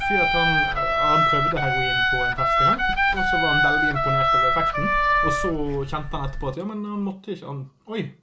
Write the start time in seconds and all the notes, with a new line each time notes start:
0.00 G5
0.75 E5
1.56 F#5
2.37 E5
2.78 F#5
2.95 G5
3.15 F#5
3.94 E5
4.73 D5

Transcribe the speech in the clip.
Fordi at han, han prøvde heroin på en fest en gang, og så var han veldig imponert over effekten. Og så kjente han etterpå at ja, men han måtte ikke han, Oi!